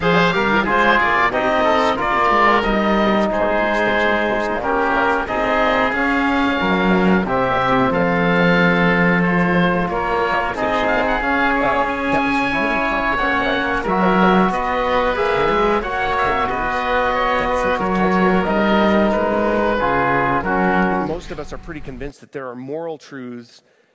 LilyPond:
<<
  \new Staff \with { instrumentName = "oboe" } { \time 4/4 \tempo 4 = 91 f''4 c''8 d''8 dis''4 d''4 | dis''4 c''2 ais'4 | dis''4 f''2 e''4 | f''2 c''4 cis''4 |
dis''8 f''16 fis''16 f''8 cis''8 gis''2 | fis''4 e''4 dis''4 e''4 | fis''8 e''8 dis''2 cis''4 | dis''4 b'2 ais'4 | }
  \new Staff \with { instrumentName = "oboe" } { \time 4/4 c''8 ais'8 gis'4 g'8 a'8 ais'4~ | ais'4 gis'2 g'4 | gis'2 ais'4 g'4 | a'2. ais'4 |
gis'2. cis''4~ | cis''4 ais'4 b'2 | cis''4 b'4 cis''8 b'8 ais'4~ | ais'2 gis'4 fis'4 | }
  \new Staff \with { instrumentName = "trombone" } { \time 4/4 gis'8 g'8 f'4 dis'4 f'4 | dis'2. cis'4 | dis'4 cis'2 c'4~ | c'2 f'2 |
dis'4 cis'2 e'4 | cis'4 fis'2 gis'4 | fis'1 | dis'2 f'4 cis'4 | }
  \new Staff \with { instrumentName = "cello" } { \time 4/4 f8 g8 gis8 ais8 c'4 ais8 gis8 | g4 gis2 ais4 | c'4 cis'4 fis4 c4 | f2. ais4 |
c'4 cis'2. | ais4 fis4 b4 ais8 gis8 | ais4 b2 fis4 | g4 gis4 cis4 fis4 | }
>>